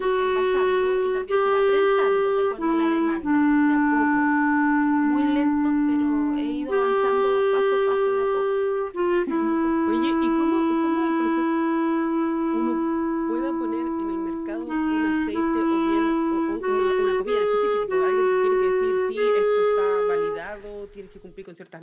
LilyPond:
\new Staff \with { instrumentName = "clarinet" } { \time 4/4 \tempo 4 = 94 fis'2 g'2 | e'4 d'2.~ | d'2~ d'8 g'4.~ | g'2 f'8 e'4.~ |
e'1~ | e'2. dis'4 | e'2 fis'4 gis'4 | fis'2 gis'2 | }